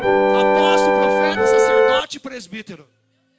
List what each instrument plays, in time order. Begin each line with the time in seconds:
0.00 tuba G3, trombone D4, horn B4, trumpet G5
1.34 tuba A3, trombone A4, horn C5, trumpet F#5